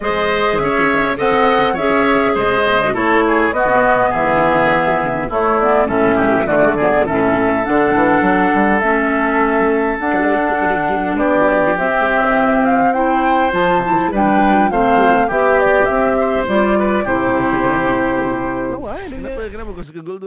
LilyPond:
<<
  \new Staff \with { instrumentName = "flute" } { \time 4/4 \tempo 4 = 102 dis''4 e''4 fis''4 e''4 | dis''4 cis''4 dis''4 e''4~ | e''4 cis''8 d''8 e''4 d''4 | e''4 fis''2 e''4~ |
e''4 fis''2 d''4 | e''4. f''8 g''4 a''4 | g''4 f''4 e''8 d''8 e''4 | d''4 c''2. | }
  \new Staff \with { instrumentName = "oboe" } { \time 4/4 c''4 cis''4 dis''4 cis''4 | c''4 a'8 gis'8 fis'4 gis'4~ | gis'4 e'4 a'8 g'8 fis'8 gis'8 | a'1~ |
a'2. g'4~ | g'2 c''2 | b'4 c''4 g'4. c''8~ | c''8 b'8 g'2. | }
  \new Staff \with { instrumentName = "clarinet" } { \time 4/4 gis'2 a'4 gis'4~ | gis'8. fis'16 e'4 b2~ | b4 a8 b8 cis'4 a8 b8 | cis'4 d'2 cis'4~ |
cis'4 d'2. | c'2 e'4 f'8 e'8 | d'4 c'4 g'2 | f'4 e'2. | }
  \new Staff \with { instrumentName = "bassoon" } { \time 4/4 gis4 cis'4 c'4 cis'4 | gis4 a4 b4 e4~ | e4 a4 a,4 d4 | a,4 d8 e8 fis8 g8 a4~ |
a4 d'2 b4 | c'2. f4 | g4 a4 b4 c'4 | g4 c2. | }
>>